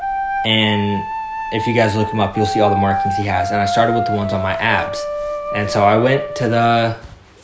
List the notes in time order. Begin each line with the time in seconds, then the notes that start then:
0.00 G5
0.47 A5
2.32 G5
3.28 F5
4.16 E5
4.66 D5